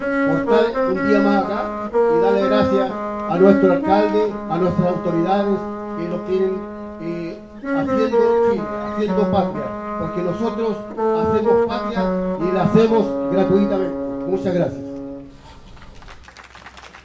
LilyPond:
\new Staff \with { instrumentName = "bassoon" } { \time 4/4 \tempo 4 = 126 cis'4 ais8 c'8 cis'4 gis4 | ais4 c'4 gis4 cis'4 | dis'4 gis2.~ | gis1 |
cis'8 c'8 ais4 gis4 fis4 | gis2. a4 | ais8 gis8 fis4 gis4 cis4~ | cis1 | }